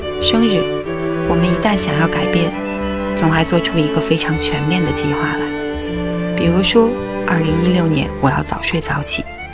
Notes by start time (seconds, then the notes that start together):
0.00 D3 F#4 D5
0.83 E3 E4 G4 C#5
1.68 F#3 D4 A4 D5
2.52 G3 B4 E5
3.34 A3 C#4 A4
4.16 D3 D4 F#5
5.85 F3 D5
6.69 G3 G4 B4